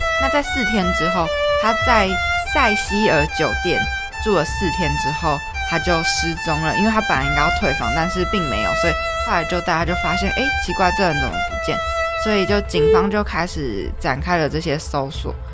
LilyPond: \new Staff \with { instrumentName = "violin" } { \time 4/4 \tempo 4 = 146 e''4 fis''4 e''4 d''4 | e''4 f''4 g''4 a''4 | g''2 a''2~ | a''4. g''2 a''8~ |
a''4 g''8 f''4 g''8 f''8 e''8~ | e''1 | f''4 g''4 a''4 g''8 f''8 | e''2. a'4 | }